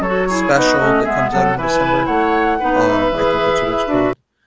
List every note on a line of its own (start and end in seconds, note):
0.00 0.52 F#3
0.00 0.30 F#4
0.00 0.26 A4
0.00 0.54 C#5
0.29 0.51 E4
0.29 0.52 G#4
0.51 0.79 B3
0.51 0.77 D#4
0.51 1.03 F#4
0.51 1.04 D#5
0.79 1.04 A3
0.79 1.04 C#4
1.03 1.30 G#3
1.03 1.56 B3
1.03 1.29 G#4
1.03 1.30 E5
1.31 1.56 F#3
1.31 1.57 A4
1.31 1.58 F#5
1.56 2.07 E3
1.56 2.59 E4
1.56 2.06 B4
1.56 2.05 G#5
2.05 2.59 A3
2.05 2.57 C#5
2.05 2.83 F#5
2.59 3.11 B3
2.59 3.11 D#4
2.59 4.13 B4
2.88 4.13 E5
3.11 3.61 E3
3.11 3.88 G#4
3.61 3.87 E4
3.87 4.12 D4
3.87 4.13 F#4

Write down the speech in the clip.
special that comes out in December. Um, I think that's what it's called.